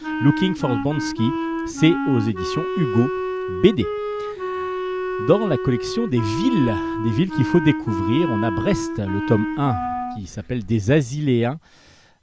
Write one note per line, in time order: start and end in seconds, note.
0.00 0.57 D#4
0.57 0.86 C#4
0.86 1.14 D#4
1.14 1.72 E4
1.72 2.30 C#4
2.33 3.77 F#4
3.77 4.36 G#4
4.36 6.10 F#4
6.13 7.26 E4
7.26 7.83 D#4
7.83 8.99 E4
9.02 9.61 D#4
9.61 10.19 B3